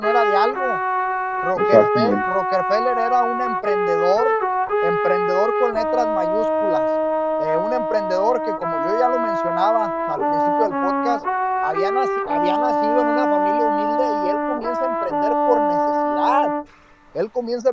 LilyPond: \new Staff \with { instrumentName = "trombone" } { \time 4/4 \tempo 4 = 115 gis'4 fis'2 gis'4 | fis'2. gis'4 | a'8 fis'8 gis'2 dis'4~ | dis'1~ |
dis'8 e'2. d'8~ | d'8 cis'4 fis'4 g'4 d'8~ | d'1 | e'4 d'2. | }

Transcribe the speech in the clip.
no era de algo. Rockefeller, era un emprendedor, emprendedor con letras mayúsculas. Eh, un emprendedor que, como yo ya lo mencionaba al principio del podcast, había, había nacido en una familia humilde y él comienza a emprender por necesidad. Él comienza a